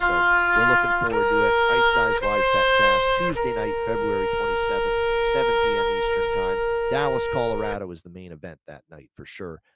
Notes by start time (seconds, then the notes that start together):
0.00 F4
1.11 A#4
2.21 C5
3.35 A#4